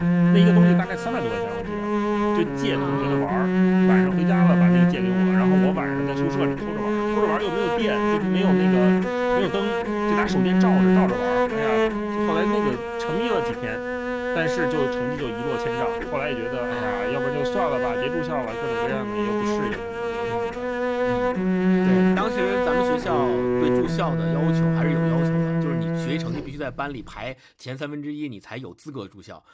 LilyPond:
\new Staff \with { instrumentName = "cello" } { \time 4/4 \tempo 4 = 73 f4 ais4 gis4 cis4 | fis4 f4 fis4 cis4 | gis4 ais8 gis8 fis4 b8 ais8 | gis8 fis4 b8 a8 gis4 ais8~ |
ais8 b2 ais4 b8~ | b2~ b8 ais8 gis4 | ais4 b4 fis4 b4 | b,4 e2. | }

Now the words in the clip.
那一个东西大概三百多块钱，我记得，就借同学的玩儿。晚上回家了，把那个借给我，然后我晚上在宿舍里偷着玩儿，偷着玩又没有电，就没有那个没有灯，就拿手电照着照着玩儿。哎呀，后来那个沉迷了几天，但是就成绩就一落千丈。后来也觉得，哎呀，哦要不然就算了吧，别住校了，各种各样的也有不适应什么的，就就回来了。嗯，嗯对，，当时咱们学校对住校的要求还是有要求的，就是你学习成绩必须在班里排前三分之一，你才有资格住校。